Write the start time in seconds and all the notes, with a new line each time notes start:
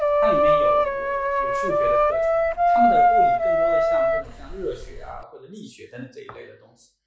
0.00 D5
0.85 C#5
1.69 D5
2.11 E5
2.56 F5
3.38 E5